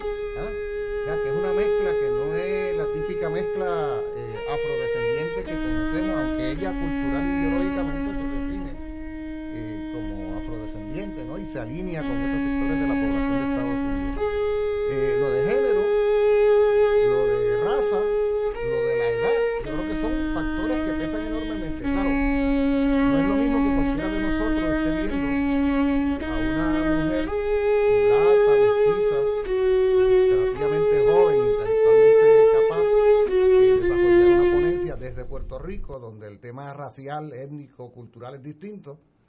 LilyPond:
\new Staff \with { instrumentName = "viola" } { \time 4/4 \tempo 4 = 55 gis'1 | ais'4 dis'4 cis'2 | dis'2. cis'4~ | cis'4 gis'2.~ |
gis'4 ais'4 dis'2 | cis'2 dis'4 cis'4 | dis'4 gis'2 fis'4 | gis'4 a'4 gis'8 fis'8 f'4 | }